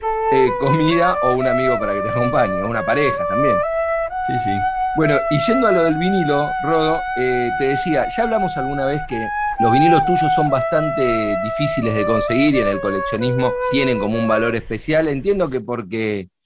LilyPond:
\new Staff \with { instrumentName = "flute" } { \time 4/4 \tempo 4 = 132 a'4 b'4 cis''8 d''8 e''4 | d''2 cis''4 d''4 | e''4 fis''2 e''4~ | e''4 fis''2.~ |
fis''1 | gis''4 g''4 fis''4 e''4~ | e''2 d''4 e''8 d''8 | cis''4 b'2 cis''4 | }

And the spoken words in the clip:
eh, comida o un amigo para que te acompañe, o una pareja también. Sí, sí. Bueno, y yendo a lo del vinilo, Rodo, eh, te decía, ya hablamos alguna vez que los vinilos tuyos son bastante difíciles de conseguir y en el coleccionismo tienen como un valor especial. Entiendo que porque,